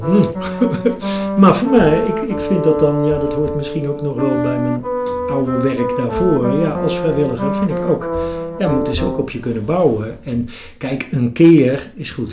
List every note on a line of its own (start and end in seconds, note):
0.00 0.32 E3
0.33 0.97 F#3
1.00 1.63 G3
1.63 2.27 A3
2.28 4.15 D3
4.15 4.78 D4
4.82 5.44 B3
5.44 5.75 C4
5.75 6.07 B3
6.08 6.40 A3
6.41 6.72 G3
6.72 7.36 F3
7.37 7.68 G3
7.68 7.98 F3
7.98 8.61 E3
8.62 8.94 D3
8.94 9.26 C3